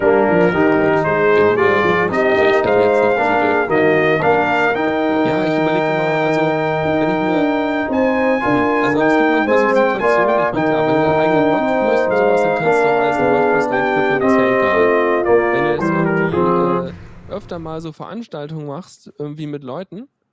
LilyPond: <<
  \new Staff \with { instrumentName = "trumpet" } { \time 4/4 \tempo 4 = 114 ais'2 c''4 d''4 | dis''4 f''2 dis''4 | f''4 g''2.~ | g''2. gis''4~ |
gis''4 g''4 gis''8 g''8 gis''8 g''16 gis''16 | g''2. f''4~ | f''2 g''4 dis''4~ | dis''4 d''4 c''8 ais'8 gis'4 | }
  \new Staff \with { instrumentName = "horn" } { \time 4/4 d'4 g'4 gis'2 | g'4 c''4 ais'8 gis'8 fis'4 | ais'1~ | ais'2. c''4 |
ais'2 c''4 d''4 | ais'2 c''2 | ais'4 gis'4 g'2 | f'2 g'4 f'4 | }
  \new Staff \with { instrumentName = "trombone" } { \time 4/4 ais4 dis'2 f'4 | dis'2 d'4 ais4 | d'4 dis'2.~ | dis'1 |
f'4 dis'4 c'4 f'4 | dis'1 | d'2. c'4~ | c'4 ais4 g4 c'4 | }
  \new Staff \with { instrumentName = "tuba" } { \time 4/4 g8 f8 dis4 gis4 g8 f8 | c'8 ais8 gis4 ais4 dis4 | ais4 dis'4 dis2~ | dis4 dis'4 d'4 c'4 |
d'4 dis'4 gis4 ais4 | dis4 dis'8 d'8 c'8 ais8 gis4 | ais4 b2 c'4 | a4 ais4 e4 f4 | }
>>